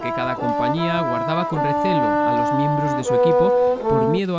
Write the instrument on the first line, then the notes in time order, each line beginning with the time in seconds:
trombone
0.00 E4
0.39 D4
0.77 E4
1.55 D4
3.03 B3
3.81 A3